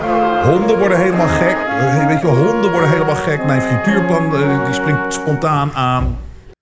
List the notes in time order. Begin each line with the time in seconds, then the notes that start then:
0.00 A3 F4 C5 F5
0.53 A#3 A#4 C#5
1.09 C4 D#4 G#4 D#5
1.65 C#4 F5
1.93 D#4
2.21 A#3 F4 A#4 C#5
2.74 F#3 F#4
3.31 C4 G#4 D#5
3.85 F3 C#4 C#5
4.40 F#3 F#4 A#4